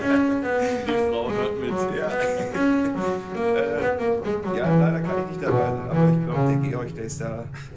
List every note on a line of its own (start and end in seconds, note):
0.00 0.42 C#4
0.43 0.85 B3
0.85 1.27 A#3
1.27 1.69 G#3
1.69 2.09 F#3
2.09 2.52 B3
2.53 2.95 C#4
2.95 3.35 F#3
3.35 3.77 A#3
3.81 3.98 B3
3.98 4.19 A#3
4.24 4.43 G#3
4.43 4.64 F#3
4.65 5.05 E3
5.05 5.47 F#3
5.49 5.91 B2
5.91 6.33 E3
6.33 6.75 C#3